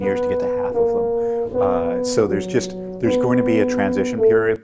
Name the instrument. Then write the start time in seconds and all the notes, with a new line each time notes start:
tuba
0.00 B3
0.74 A#3
1.52 B3
2.28 F#3
3.04 B3
4.17 A3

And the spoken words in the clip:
years to get to half of them. Uh, so there's just there's going to be a transition period